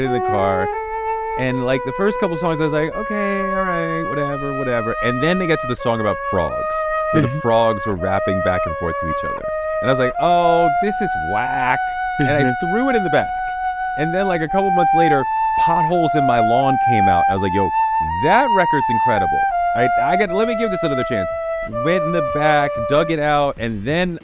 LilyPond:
\new Staff \with { instrumentName = "flute" } { \time 4/4 \tempo 4 = 83 fis'8 gis'8 a'4 b'2 | cis''2 dis''2 | cis''4 dis''4 cis''4 dis''4 | cis''4 dis''4 f''4 fis''4~ |
fis''1 | g''4 a''4 f''4 g''4 | a''4 ais''4 a''8 g''8 f''4 | e''2 d''2 | }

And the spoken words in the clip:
it in the car, and like the first couple songs, I was like, okay, all right, whatever, whatever. And then they get to the song about frogs, where the mm-hmm. frogs were rapping back and forth to each other, and I was like, oh, this is whack, and I mm-hmm. threw it in the back. And then like a couple months later, potholes in my lawn came out. I was like, yo, that record's incredible. I I got let me give this another chance. Went in the back, dug it out, and then